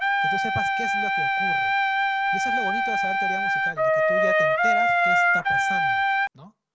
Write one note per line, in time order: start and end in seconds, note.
0.00 3.75 G5
3.76 4.57 D#5
4.57 5.41 F5
5.44 6.27 G5